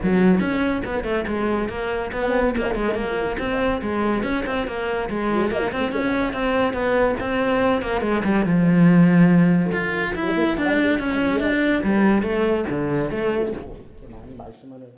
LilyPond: \new Staff \with { instrumentName = "cello" } { \time 4/4 \tempo 4 = 142 fis4 cis'4 b8 a8 gis4 | ais4 b4 ais8 gis8 ais4 | c'4 gis4 cis'8 c'8 ais4 | gis4 ais8 c'8 cis'4 c'4 |
b4 c'4. ais8 gis8 g8 | f2. f'4 | e'4 d'4 cis'4 d'4 | g4 a4 d4 a4 | }